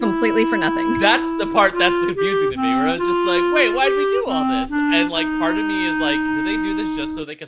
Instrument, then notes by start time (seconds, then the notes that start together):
clarinet
0.00 E4
1.72 F4
2.14 G4
2.53 C4
2.96 F4
3.81 G4
4.24 C4
4.68 D4
5.12 D#4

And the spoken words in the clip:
completely for nothing. That's the part that's confusing to me, where I was just like, wait, why did we do all this? And like, part of me is like, did they do this just so they can